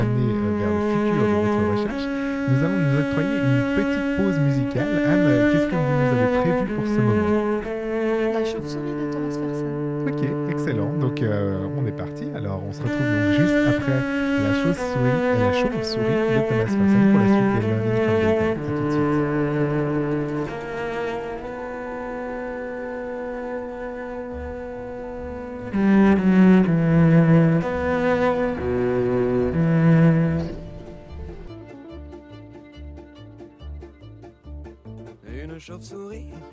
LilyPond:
\new Staff \with { instrumentName = "cello" } { \time 4/4 \tempo 4 = 63 gis2 cis'2~ | cis'4 d'4 b4 gis4 | a4 d2.~ | d4. d'4 cis'4 b8~ |
b8 a4 g4 a4 d8~ | d4. ais4 b4.~ | b2. g8 fis8 | e4 b4 b,4 e4 | }